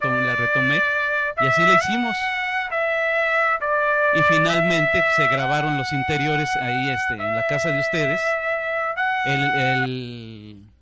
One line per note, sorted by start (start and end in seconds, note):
0.00 1.35 D5
1.37 1.80 E5
1.80 2.70 F#5
2.70 3.60 E5
3.60 4.48 D5
4.48 5.38 E5
5.38 7.17 F#5
7.18 8.96 E5
8.96 9.85 F#5